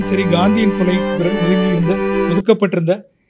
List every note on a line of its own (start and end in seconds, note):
0.00 0.59 G2
0.00 2.11 D4
0.00 1.21 G4
0.00 0.90 B4
0.59 1.20 G3
0.91 1.19 C5
1.19 1.80 F#3
1.19 1.82 A4
1.19 1.79 D5
1.81 2.41 G3
1.81 2.41 G4
1.81 2.41 B4
2.11 2.41 E4